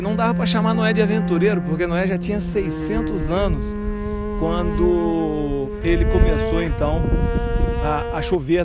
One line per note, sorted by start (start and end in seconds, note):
0.02 2.51 F3
2.51 3.33 D#3
3.33 5.82 G#3
5.82 6.66 A3
6.68 8.34 A#3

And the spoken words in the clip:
não dava para chamar Noé de aventureiro, porque Noé já tinha 600 anos quando ele começou então a, a chover